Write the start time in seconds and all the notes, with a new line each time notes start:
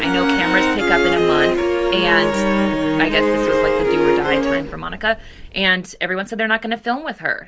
0.00 A#3 C#4 A#4 F#5
0.40 C4 D#4
0.77 C#4 F4 G#4 F5
1.16 C4 D#5
1.56 A#3 A#4 C#5
1.94 G#3
2.31 G3 D#4
2.72 D#3
3.08 G#3 G#4 C5
3.49 A#3
3.83 C#4 F4 A#4
4.24 A#3 C#4 C5
4.42 C#5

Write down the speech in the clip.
I know cameras pick up in a month and I guess this was like the do or die time for Monica and everyone said they're not going to film with her.